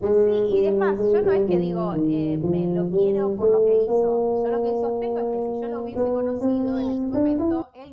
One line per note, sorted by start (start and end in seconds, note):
0.01 0.49 G#3
0.50 0.97 G3
0.97 1.21 G#3
1.23 1.47 G3
1.47 1.91 F3
1.91 2.40 D#3
2.42 2.91 F3
2.91 3.39 G3
3.40 3.87 A3
3.87 5.93 A#3
5.95 6.40 B3
6.40 7.12 C4
7.14 7.38 D4
7.39 7.62 E4